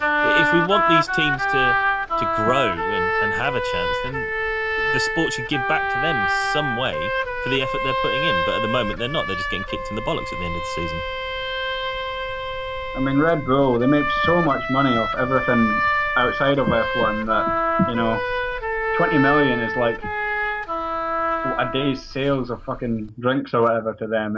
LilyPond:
\new Staff \with { instrumentName = "oboe" } { \time 4/4 \tempo 4 = 87 d'4 e'8 fis'8 g'4 e'4 | a'4 b'4 a'2 | g'2 c''8 b'8 c''4~ | c''4 d''4 c''2~ |
c''1 | d''4 e''4 d''2 | c''4 e'4 b'4 a'4~ | a'4 gis'4 e'2 | }